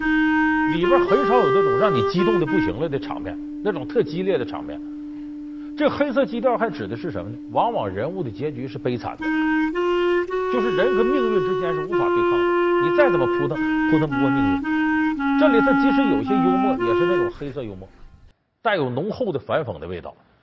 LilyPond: \new Staff \with { instrumentName = "clarinet" } { \time 4/4 \tempo 4 = 111 dis'4. f'8 g'2 | f'8 dis'8 d'2.~ | d'1~ | d'1~ |
d'4 dis'4 f'4 fis'4~ | fis'2 f'2~ | f'4 dis'4 cis'4 dis'4 | cis'2 c'4 f'4 | }